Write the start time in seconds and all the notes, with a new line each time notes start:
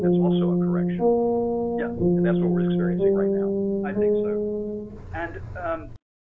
0.00 F3
0.98 A#3
1.99 F3
2.98 G3
3.93 G#3